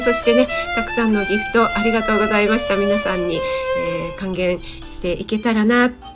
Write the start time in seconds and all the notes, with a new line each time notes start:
0.00 E5
0.23 D5
0.48 E5
0.65 F5
0.87 A5
1.11 G5
1.56 F5
1.98 E5
2.45 D5
3.33 C5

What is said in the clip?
そしてね、たくさんのギフトありがとうございました。皆さんに、えー、還元していけたらな、